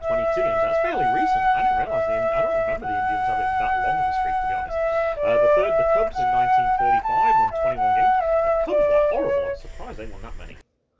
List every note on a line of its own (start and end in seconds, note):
0.00 0.91 E5
0.91 1.85 F#5
1.85 2.79 E5
2.81 4.68 F#5
4.68 5.15 E5
5.15 5.62 D5
5.62 6.09 E5
6.12 6.77 F#5
6.77 7.00 G5
7.03 7.50 A5
7.50 7.74 E5
7.75 8.20 F#5
8.20 8.67 E5
8.68 9.13 D5
9.13 9.60 C#5